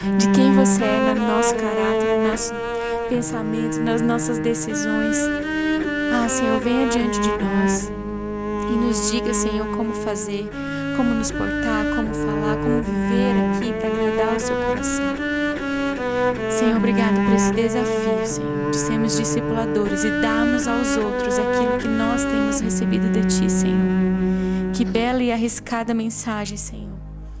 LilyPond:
\new Staff \with { instrumentName = "cello" } { \time 4/4 \tempo 4 = 77 g4 c'8 ais8 a4 ais4 | dis2 d'4 dis'8 d'8 | c'8 ais8 gis8 g8 gis2~ | gis4. cis'4 d'4 d8~ |
d8 g4 a4 b8 cis'8 d'8 | cis'8 b8 a8 g4 a4 d8~ | d4. d'4 cis'8 b4 | cis'4 fis2. | }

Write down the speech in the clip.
de quem você é no nosso caráter, no nosso pensamento, nas nossas decisões. Ah, Senhor, venha diante de nós e nos diga, Senhor, como fazer, como nos portar, como falar, como viver aqui para agradar o seu coração. Senhor, obrigado por esse desafio, Senhor, de sermos discipuladores e darmos aos outros aquilo que nós temos recebido de Ti, Senhor. Que bela e arriscada mensagem, Senhor.